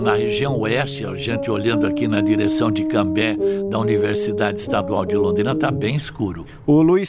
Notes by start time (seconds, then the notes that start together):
0.00 G#3
0.47 C#3
1.29 C#4
1.70 D4
2.12 D#4
3.38 G3
3.78 G#3
4.66 C#4
5.06 G#3
5.47 D#3
5.69 C#3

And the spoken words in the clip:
na região oeste, a gente olhando aqui na direção de Cambé, da Universidade Estadual de Londrina, está bem escuro. O Luiz